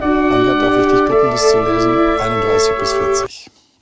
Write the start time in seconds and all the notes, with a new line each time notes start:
0.00 D4 F#4 D5 F#5
0.58 G4
1.06 A3 A4 E5
1.65 E4
2.18 A4 C#5
2.76 G4